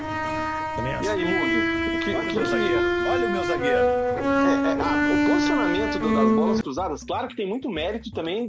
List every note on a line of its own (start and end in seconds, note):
0.00 1.17 D#4
1.17 2.37 E4
2.38 3.58 F4
3.58 4.18 B3
4.19 4.79 C#4
4.82 6.01 D4
6.01 6.61 A3